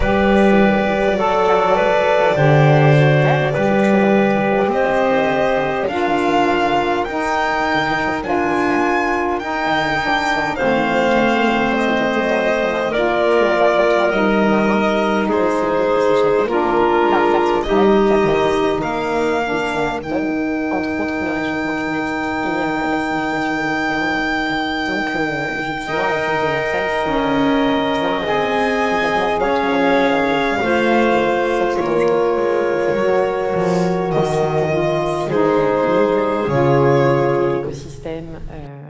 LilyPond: <<
  \new Staff \with { instrumentName = "violin" } { \time 4/4 \tempo 4 = 51 d''1 | dis''4 f''4 g''4 gis''4 | g''4 f''4 dis''4 d''4 | dis''4 c''4 ais'4 dis''4 |
f''4 g''2.~ | g''1 | gis''4 f''2 cis''4~ | cis''4 dis''4 c''4 cis''4 | }
  \new Staff \with { instrumentName = "clarinet" } { \time 4/4 b'4 a'8 b'8 c''4 b'4 | c''4 ais'2.~ | ais'4 c''2 ais'4~ | ais'4 gis'4 f'4 g'4 |
ais'1~ | ais'2 dis''2~ | dis''4 cis''4 c''4 ais'4~ | ais'2 gis'2 | }
  \new Staff \with { instrumentName = "saxophone" } { \time 4/4 g'4 a'4 g'8 fis'8 g'4~ | g'4 f'4 dis'4 f'4 | dis'8 d'8 c'2 f'4 | dis'2 d'4 dis'4~ |
dis'8 d'8 dis'2.~ | dis'2 ais'2 | gis'2 f'2 | fis'4. f'8 dis'4 f'4 | }
  \new Staff \with { instrumentName = "double bass" } { \time 4/4 g4 fis4 d4 g4 | c'4 d'4 dis'4 d'4 | dis'4 a2 ais4 | g4 gis4 ais8 gis8 g8 dis8 |
ais4 dis2.~ | dis2 dis'4 cis'4 | c'4 cis'4 a4 ais8 gis8 | fis8 f8 dis4 gis4 cis4 | }
>>